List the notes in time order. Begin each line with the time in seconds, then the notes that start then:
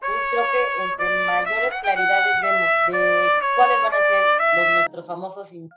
0.02 C#5
0.98 D5
1.45 E5
1.70 F#5
1.83 G5
1.96 F#5
2.43 E5
2.92 D5
3.41 C#5
3.91 D5
4.39 E5